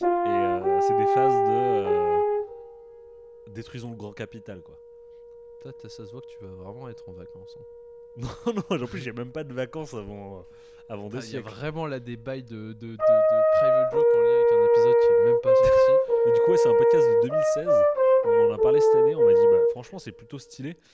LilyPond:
\new Staff \with { instrumentName = "horn" } { \time 4/4 \tempo 4 = 97 f'4 g'2 gis'4 | ais'1~ | ais'1~ | ais'1~ |
ais'1~ | ais'4 dis''4. ais'4.~ | ais'4 c''4 ais'2 | dis''8 d''8 c''8 ais'8 a'4 ais'4 | }